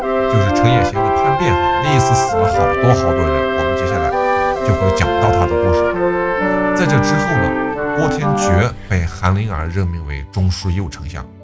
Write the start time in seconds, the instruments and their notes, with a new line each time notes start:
0.00 bassoon C4, clarinet G4, oboe C5, flute E5
0.45 bassoon D4, clarinet F4, flute F5
0.68 oboe B4
0.91 bassoon E4, clarinet G4, oboe C5, flute G5
1.36 bassoon F4, clarinet F4, flute A5
1.83 bassoon E4, clarinet G4, flute G5
2.28 bassoon A3, clarinet A4, flute F5
2.52 bassoon B3, clarinet G4, oboe D5
2.74 bassoon C4, flute E5
2.97 oboe C5
3.88 flute F5
4.10 bassoon B3, oboe D5, flute G5
4.54 bassoon C4, oboe C5, flute E5
4.78 bassoon A#3
5.01 bassoon A3, clarinet F4, flute F5
5.48 bassoon A#3, flute D5
5.71 oboe A#4
5.91 bassoon F3, oboe A4, flute C5
6.35 bassoon F#3, clarinet D4, flute D5
6.82 bassoon G3, oboe G4, flute A#4
7.27 bassoon C3, clarinet D#4, flute A4
7.73 bassoon D3, clarinet D4, oboe F#4
7.97 clarinet C4
8.19 bassoon G3, clarinet A#3, oboe D4, flute G4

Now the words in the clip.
就是陈也先的叛变哈。那一次死了好多好多人，我们接下来就会讲到他的故事。在这之后呢，郭天觉被韩林儿任命为中书右丞相。